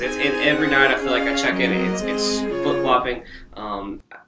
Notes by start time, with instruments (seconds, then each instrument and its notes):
0.00 cello C4, viola D#4, violin G#4 G#5
0.49 violin F#5
0.98 cello C#4, viola C#4, violin F5
1.50 cello F#3, violin A#4 D#5
1.75 viola C4
1.91 viola A#3
1.99 cello G#3, viola C4, violin G#4
2.49 cello C#3, viola F4, violin C#5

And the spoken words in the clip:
It's it, every night I feel like I check in. It's it's flip flopping. Um,